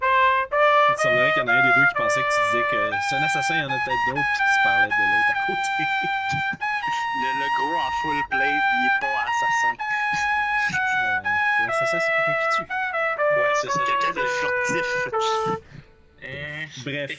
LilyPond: \new Staff \with { instrumentName = "trumpet" } { \time 4/4 \tempo 4 = 123 c''4 d''4 dis''4 f''4 | d''2 g''4. gis''8 | ais''8 gis''8 g''4 gis''4 g''4~ | g''4. gis''8 ais''2~ |
ais''4 g''4. gis''8 ais''4 | gis''2 fis''4 gis''4 | e''2 fis''8 e''8 d''4 | cis''4 b'2 a'4 | }